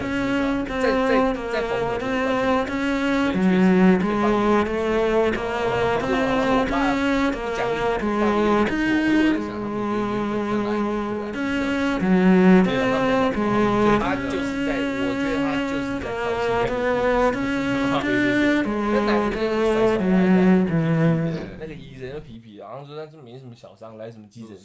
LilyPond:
\new Staff \with { instrumentName = "cello" } { \time 4/4 \tempo 4 = 90 cis'4 c'4 ais4 c'4 | cis'4 fis4 gis4 a4 | ais4 c'4 cis'4 ais4 | gis4 dis'4 gis2~ |
gis4 cis'4 fis4 c'4 | gis4 cis'2. | ais4 b4 cis'4 d'4 | gis4 a4 fis4 e4 | }